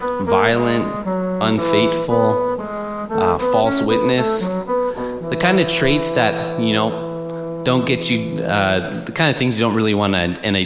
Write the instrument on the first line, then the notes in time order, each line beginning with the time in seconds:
bassoon
0.00 B3
0.26 A#3
0.52 G#3
1.04 F#3
1.55 E3
2.08 B3
2.57 G#3
3.08 A3
3.38 B3
3.63 C#4
3.87 B3
4.16 A3
4.39 F#3
4.66 B3
4.95 B2
5.20 E3